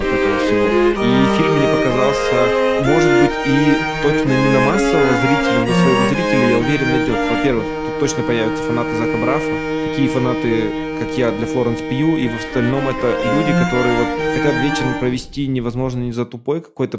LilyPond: <<
  \new Staff \with { instrumentName = "violin" } { \time 4/4 \tempo 4 = 127 c''2 dis''2~ | dis''2 f''4 g''4~ | g''4 gis''4 f''2 | ais''4 gis''4 g''4 f''4 |
g''1~ | g''1~ | g''1 | f''2 g''2 | }
  \new Staff \with { instrumentName = "violin" } { \time 4/4 g'4 gis'4 ais'2 | c''2 ais'2~ | ais'4 c''4 gis'4 ais'8 c''8 | cis''4 c''4 ais'2~ |
ais'1~ | ais'1~ | ais'2. c''4~ | c''4 ais'2. | }
  \new Staff \with { instrumentName = "viola" } { \time 4/4 dis'4. f'8 g'2 | gis'2 f'4 dis'4~ | dis'2 cis'2 | ais4 dis'2 d'4 |
dis'1~ | dis'1~ | dis'1~ | dis'4 d'4 dis'4 d'4 | }
  \new Staff \with { instrumentName = "cello" } { \time 4/4 c'8 ais8 gis4 g4 dis4 | gis8 ais8 c'4 d'4 dis'4 | dis4 gis4 cis'8 b8 ais4 | f8 g8 gis4 dis4 ais4 |
dis1~ | dis1~ | dis2 dis'8 d'8 c'8 ais8 | gis8 f8 ais4 dis2 | }
>>